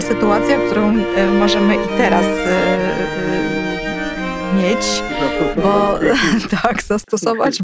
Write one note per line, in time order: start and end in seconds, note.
0.00 0.92 A#2
0.00 0.92 D4
0.00 0.93 F4
0.00 0.92 A#4
0.92 1.41 A#3
0.92 1.85 F4
0.92 4.17 A#4
0.92 1.88 D5
1.42 1.87 G#3
1.87 2.32 G3
1.87 2.55 D#4
1.87 2.34 D#5
2.32 2.77 A#3
2.32 2.78 F5
2.55 2.78 D4
2.77 3.69 D#3
2.77 5.08 D#4
2.77 4.63 G5
3.72 3.94 D#4
3.94 4.17 D4
4.18 4.39 C4
4.18 5.10 C5
4.39 4.62 A#3
4.64 5.10 G#3
4.64 5.57 F5
5.08 5.55 A#3
5.08 5.54 D4
5.08 5.33 A#4
5.33 5.56 G#4
5.55 6.02 D#3
5.55 6.04 A#3
5.55 6.02 G4
5.55 6.03 D#5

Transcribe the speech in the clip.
sytuacja, którą e, możemy i teraz yy, yy, mieć. Zastosować. Bo, tak, zastosować,